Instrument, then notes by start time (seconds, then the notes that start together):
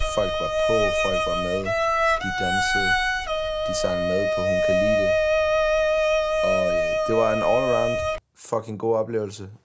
violin
0.00 D#5
1.65 E5
2.20 F#5
3.26 D#5